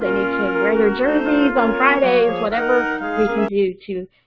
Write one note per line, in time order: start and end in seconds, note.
0.00 0.53 A#2
0.00 1.00 C#4
0.00 0.74 F4
0.00 1.01 A#4
0.53 1.03 A#3
0.74 1.24 F#4
1.01 1.53 A3
1.01 1.52 D#4
1.01 1.51 C5
1.25 2.00 F4
1.52 2.02 A#3
1.52 1.76 C#4
1.52 2.50 C#5
1.76 2.00 C4
2.00 2.25 F#3
2.00 2.50 A#3
2.00 2.26 F#4
2.25 2.50 F3
2.25 2.50 G#4
2.50 2.99 D#3
2.50 3.26 D#4
2.50 3.00 A#4
2.50 2.99 F#5
2.99 3.24 G#3
2.99 3.48 G#4
2.99 3.36 F5
3.26 3.48 A#3
3.26 3.48 C#4
3.36 3.48 E5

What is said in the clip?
They need to wear their jerseys on Fridays, whatever we can do to